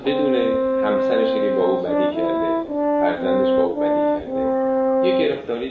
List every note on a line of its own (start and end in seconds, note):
0.04 1.86 C4
1.86 2.12 D4
2.12 2.65 E4
2.68 3.16 D4
3.16 3.69 C4
3.70 4.23 D4
4.24 5.30 C4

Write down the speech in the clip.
بدون همسرش که با او بدی کرده فرزندش با او بدی کرده یه گرفتاری